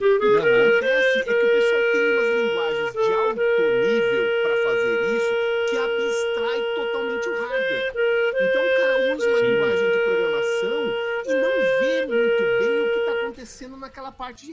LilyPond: \new Staff \with { instrumentName = "clarinet" } { \time 4/4 \tempo 4 = 144 g'8 gis'8 ais'4 c''4 ais'4~ | ais'2. a'4 | ais'1~ | ais'1~ |
ais'2 c''4 ais'4 | c''2 ais'2~ | ais'2. c''4~ | c''4 ais'2. | }